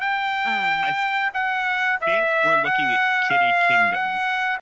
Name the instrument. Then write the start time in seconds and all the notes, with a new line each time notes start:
trumpet
0.00 G5
1.33 F#5
2.00 E5
2.64 F#5
3.29 F5
3.92 F#5